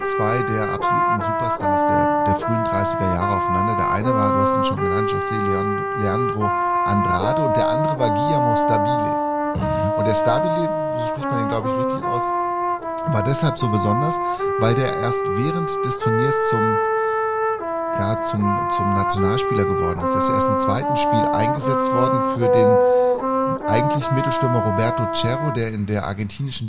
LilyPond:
\new Staff \with { instrumentName = "trombone" } { \time 4/4 \tempo 4 = 75 g'4 f'8 e'8 d'4 e'4 | f'4 c'4 g'2 | f'4 dis'4 d'2 | dis'2 cis'8 c'8 f'4 |
e'4 f'4 g'2 | a'2 e'4 f'4 | g'4 c'4 d'4 c'4 | b4 c'8 d'8 e'2 | }